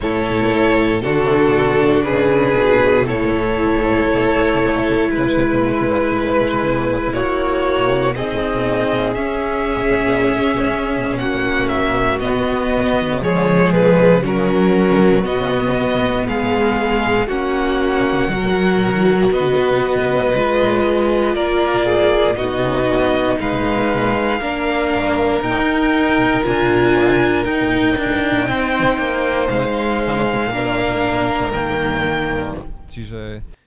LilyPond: <<
  \new Staff \with { instrumentName = "violin" } { \time 4/4 \tempo 4 = 59 cis''4 a'4 b'4 cis''4~ | cis''4 b'2 cis''4 | dis''4 e''2 fis''8 e''8 | dis''4 cis''8 b'8 ais'4 dis''4 |
f''4 fis''2 dis''4~ | dis''4 d''4 dis''4 f''4~ | f''4 g''4 gis''4 g''4~ | g''4 f''2 g''4 | }
  \new Staff \with { instrumentName = "violin" } { \time 4/4 a'4 fis'4 gis'4 a'4~ | a'4 b'2 fis'4 | gis'2. fis'4~ | fis'4 gis'4 fis'2 |
gis'4 fis'4 ais'4 b'4~ | b'4 ais'8 gis'8 fis'4 b'4 | ais'1 | c''2 ais'2 | }
  \new Staff \with { instrumentName = "viola" } { \time 4/4 e'4 d'2 e'4~ | e'1 | dis'4 cis'2. | b4 gis4 cis'4 b4~ |
b4 cis'4 fis'2 | f'2 dis'2 | d'4 dis'4 f'4 dis'4~ | dis'2 d'4 ais4 | }
  \new Staff \with { instrumentName = "cello" } { \time 4/4 a,4 d4 cis8 b,8 a,4 | a4 gis2 ais4 | c'4 cis'2 ais4 | b4 f4 fis4 b4 |
gis4 ais4 fis4 b4 | gis4 ais4 b4 gis4 | ais4 dis'4 d'4 dis'8 d'8 | c'8 ais8 gis4 ais4 dis4 | }
>>